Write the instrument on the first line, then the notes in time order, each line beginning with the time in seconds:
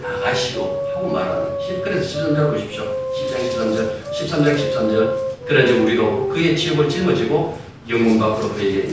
horn
0.00 B4
0.51 C#5
2.12 D5
2.70 C5
4.02 D5
4.30 E5
4.57 C5
5.40 B4
5.92 G4
6.47 F4